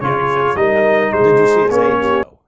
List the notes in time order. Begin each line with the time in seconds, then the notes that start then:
0.00 C#3 F4 G#4 C#5
0.55 G3 D#4 A#4 D#5
1.12 G#3 G#4 C5
1.70 A#3 C#4 C#5
1.99 G4